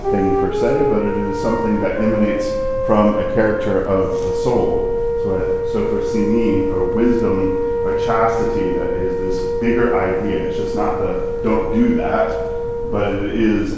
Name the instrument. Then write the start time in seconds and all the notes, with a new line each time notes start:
horn
0.03 G4
0.49 G#4
0.97 A#4
1.94 C5
3.90 A#4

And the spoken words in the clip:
thing per se, but it is something that emanates from a character of the soul. So, sophrosyne, or wisdom, or chastity, that is this bigger idea. It's just not the don't do that, but it is